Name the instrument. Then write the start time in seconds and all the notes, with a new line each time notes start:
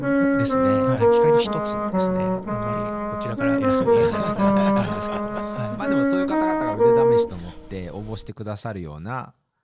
bassoon
0.00 C#4
0.48 C4
0.99 A#3
1.44 G#3
1.91 F#3
2.46 G#3
3.36 C#4
3.60 C4
3.84 A#3
4.11 G#3
4.37 G3
4.84 G#3
5.80 C#4
6.29 D#4
6.77 A#3